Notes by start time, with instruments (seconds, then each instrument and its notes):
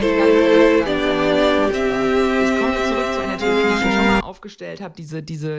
0.00 cello A3, viola E4, violin A4 C5
0.83 cello B3, viola D4, violin G4 D5
1.71 cello C4, viola C4, violin E5
3.39 cello G#3, violin G#4 F5
3.82 cello G3, violin A#4